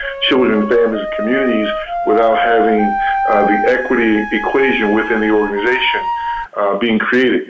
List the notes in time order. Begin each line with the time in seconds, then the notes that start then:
0.00 C#5
0.91 D#5
1.85 F5
2.77 G5
3.68 G#5
5.53 A#5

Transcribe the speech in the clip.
children, families, and communities without having uh, the equity equation within the organization uh, being created.